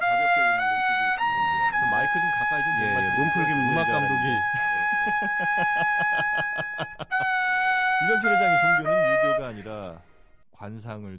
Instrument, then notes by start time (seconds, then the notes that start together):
trumpet
0.00 F5
0.58 F#5
1.17 A#5
1.71 G#5
7.10 F#5
8.23 F5
8.84 D#5